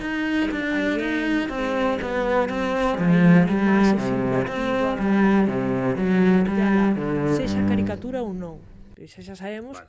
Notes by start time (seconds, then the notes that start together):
0.00 D#4
0.50 D4
0.99 D#4
1.49 C4
2.01 B3
2.48 C4
2.98 F3
3.48 G3
3.97 C3
4.47 C4
4.98 G3
5.47 C3
5.95 F#3
6.47 G3
6.96 D3
7.43 G2